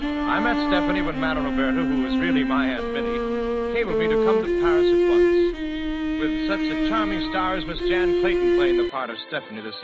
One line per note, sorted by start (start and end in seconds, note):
0.00 1.11 D4
1.13 2.76 C4
2.76 3.87 A#3
3.89 4.44 A3
4.45 5.53 F4
5.53 7.75 D#4
7.79 8.89 F4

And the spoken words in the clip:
I met Stephanie when Madame Roberta, who is really my Aunt Minnie, cabled me to come to Paris at once. With such a charming star as Miss Jan Clayton playing the part of Stephanie this